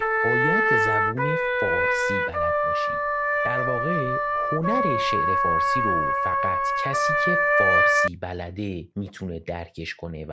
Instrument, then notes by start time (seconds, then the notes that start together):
trumpet
0.00 A4
1.17 B4
2.33 D5
4.62 C#5
6.92 D5